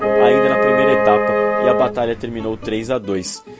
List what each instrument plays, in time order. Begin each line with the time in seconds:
0.00 tuba G#3, trombone G#4, horn C5, trumpet D#5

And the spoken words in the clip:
ainda na primeira etapa e a batalha terminou 3 a 2.